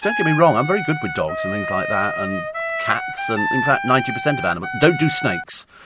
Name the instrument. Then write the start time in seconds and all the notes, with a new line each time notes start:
trumpet
0.01 G#5
0.40 F#5
1.27 D#5
2.53 E5
2.94 F#5
3.16 G5
3.36 A5
3.73 G5
4.62 F#5